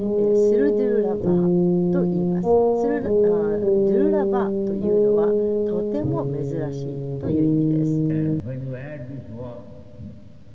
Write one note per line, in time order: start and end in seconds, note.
0.00 1.20 G#3
1.23 2.43 F3
2.43 3.03 A#3
3.04 3.62 G#3
3.62 4.81 G3
4.81 6.01 G#3
6.03 7.23 C#3
7.24 8.40 D#3